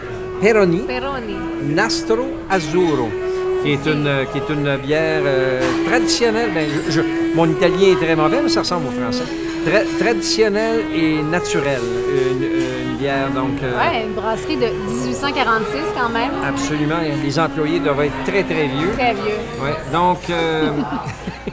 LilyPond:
\new Staff \with { instrumentName = "viola" } { \time 4/4 \tempo 4 = 97 fis'2 e'2 | dis'4 fis'4 gis'2 | fis'4 e'4 dis'4 e'4 | fis'4 e'4 b4 e'4~ |
e'4 dis'4 gis'4 fis'4 | e'8 dis'8 cis'4 fis'2~ | fis'4 gis'4 cis'4 dis'4 | cis'4 c'2 ais4 | }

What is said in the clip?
Peroni Perroni. Nastro Azzurro, qui est une, qui est une bière euh, traditionnelle. Ben, je- je- mon italien est très mauvais, mais ça ressemble au français. Tra- traditionnelle et naturelle. Une, une bière, donc... euh, Ouais, une brasserie de 1846 quand même. Absolument. Les employés doivent être très, très vieux. Très vieux. Ouais, donc, euh,